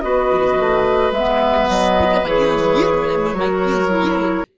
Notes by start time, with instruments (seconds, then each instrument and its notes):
0.00 bassoon B3, clarinet F#4, oboe B4, flute D#5
0.59 bassoon A3
1.11 bassoon G#3, clarinet B3, flute E5
1.68 bassoon F#3, flute D#5
2.24 bassoon E3, clarinet G#4, flute C#5
3.33 bassoon F#3, clarinet F#4, oboe A#4
3.89 clarinet E4